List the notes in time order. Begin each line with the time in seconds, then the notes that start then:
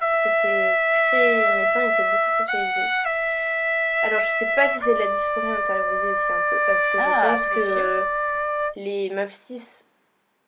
0.00 E5
2.48 F#5
3.05 E5
4.81 D5